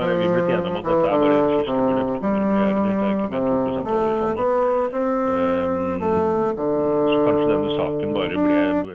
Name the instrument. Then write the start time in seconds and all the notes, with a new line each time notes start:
bassoon
0.00 F3
0.83 E3
1.09 D3
1.64 C3
2.21 G3
3.29 C3
3.83 A3
4.35 B3
4.91 C4
5.99 A3
6.56 D3
8.33 D4